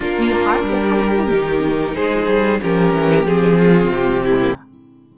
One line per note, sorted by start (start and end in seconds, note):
0.00 0.62 A#3
0.00 1.28 D4
0.00 0.65 F4
0.00 1.94 A#4
0.62 1.28 G3
0.62 1.95 G4
1.30 1.95 D#3
1.30 2.61 D#4
1.94 2.27 G#3
1.94 2.60 G#4
1.94 2.60 C5
2.27 2.59 G3
2.61 2.93 F3
2.61 3.26 C#4
2.61 3.58 G4
2.61 3.26 A#4
2.93 3.24 E3
3.24 3.88 F3
3.24 4.41 C4
3.24 3.92 G#4
3.58 4.23 F4
3.88 4.53 C3
3.88 4.55 G4
4.24 4.55 E4
4.41 4.55 A#3